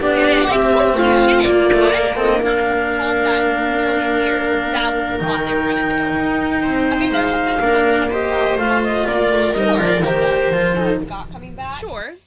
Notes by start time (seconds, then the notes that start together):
0.00 B3 D4 G4 D5
0.48 C4 E5
0.93 A3 F4 F5
1.43 A#3 D5
1.73 A3
1.92 A#3 A#4
2.15 C4 A4 D#5
2.41 D4 A#4 F5
5.19 D#3 D#4 G5
6.17 D#4
6.62 C4 C5
7.11 G#3 F5
7.60 A#3 D4 A#4
8.09 G4 C5 D#5
8.56 A3 F4 F5
8.83 D#5
9.06 A#3 A#4 D5
9.32 A3
9.53 G3 D#4 D#5
9.77 F3 F4 D5
10.02 D#3 G4 C5
10.50 F3 F4
10.76 D#4 A4